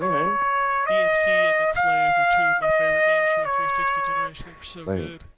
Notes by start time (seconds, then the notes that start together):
0.00 C#5
0.86 D#5
1.75 F5
2.61 D#5
3.45 C#5